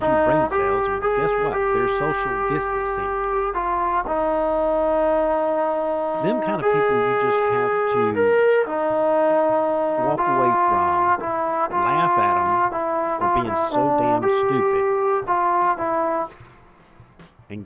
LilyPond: \new Staff \with { instrumentName = "trombone" } { \time 4/4 \tempo 4 = 118 dis'4 g'4 gis'4 g'4~ | g'2. f'4 | dis'1~ | dis'4 gis'2. |
ais'4 dis'2. | f'2 e'4 f'4~ | f'4 e'4 f'8 e'8 d'4 | g'2 f'4 e'4 | }